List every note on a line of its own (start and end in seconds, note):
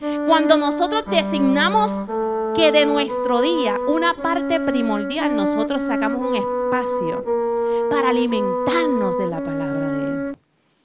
0.00 1.03 D4
1.06 2.06 G3
2.06 3.07 A3
3.07 4.10 B3
4.17 5.18 C#4
5.18 5.69 D4
5.69 6.18 C#4
6.18 7.21 B3
7.24 8.28 A#3
8.28 9.31 B3
9.31 10.34 C#4